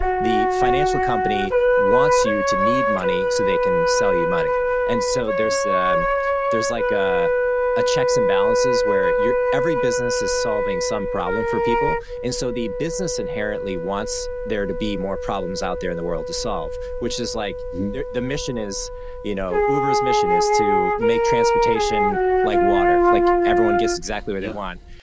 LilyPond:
\new Staff \with { instrumentName = "flute" } { \time 4/4 \tempo 4 = 80 fis'2 b'4 cis''4 | b'2. cis''4~ | cis''4 b'2.~ | b'2. ais'4 |
b'1~ | b'1~ | b'2 gis'2 | ais'4 gis'8 fis'8 f'2 | }